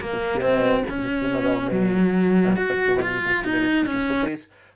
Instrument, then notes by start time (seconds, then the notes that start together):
cello
0.00 A#3
0.41 C4
0.89 C#4
1.71 F#3
2.56 F#4
3.02 F4
3.44 D#4
3.85 C#4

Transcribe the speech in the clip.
což je, řekněme, velmi respektovaný prostě vědecký časopis.